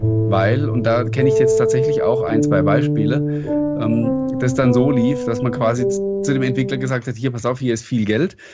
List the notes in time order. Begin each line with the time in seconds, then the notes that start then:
0.00 A2
1.15 A3
2.28 D3
3.46 D4
4.01 C4
4.63 B3
5.77 G3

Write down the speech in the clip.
weil, und da kenne ich jetzt tatsächlich auch ein, zwei Beispiele, ähm, das dann so lief, dass man quasi zu dem Entwickler gesagt hat, hier, pass auf, hier ist viel Geld,